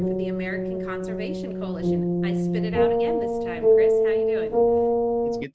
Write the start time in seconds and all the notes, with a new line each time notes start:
0.00 F#3
1.82 F3
2.74 A#3
3.61 A3
4.52 A#3